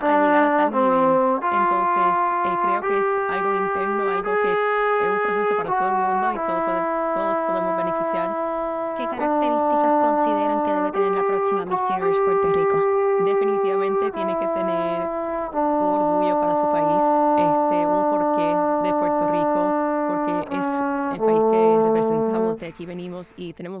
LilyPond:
\new Staff \with { instrumentName = "trombone" } { \time 4/4 \tempo 4 = 85 d'4 c'4 f'2 | g'2 gis'2 | fis'4 e'2.~ | e'4 d'2~ d'8 g'8~ |
g'8 fis'8 g'2. | e'2 d'2~ | d'1~ | d'4 cis'4 a2 | }